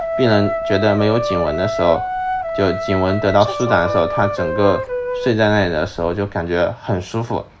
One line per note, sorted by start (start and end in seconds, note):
0.00 0.97 E5
0.97 1.45 D5
1.45 1.94 E5
1.94 2.42 F#5
2.42 3.40 E5
3.42 4.37 D5
4.37 4.86 C5
4.87 5.36 B4